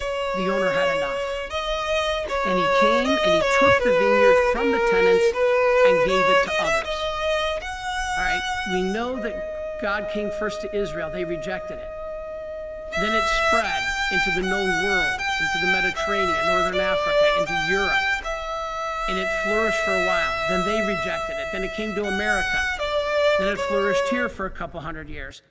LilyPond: \new Staff \with { instrumentName = "violin" } { \time 4/4 \tempo 4 = 79 cis''2 dis''4 cis''4 | dis''8 cis''8 b'4 ais'4 b'4 | cis''8 dis''16 e''16 dis''4 fis''2 | dis''1~ |
dis''4 e''4 g''4 fis''4 | g''4 e''4 d''4 g''4 | e''1~ | e''4 fis''4 d''4 cis''4 | }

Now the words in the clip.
the owner had enough. And he came and he took the vineyard from the tenants and gave it to others. All right, we know that God came first to Israel, they rejected it. Then it spread into the known world, into the Mediterranean, Northern Africa, into Europe. And it flourished for a while. Then they rejected it. Then it came to America. Then it flourished here for a couple hundred years.